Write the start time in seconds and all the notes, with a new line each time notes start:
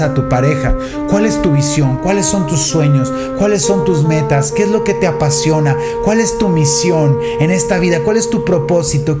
0.00 C4
0.90 D4
1.80 D#4
2.67 C4
3.61 A#3
4.02 A3
4.49 A#3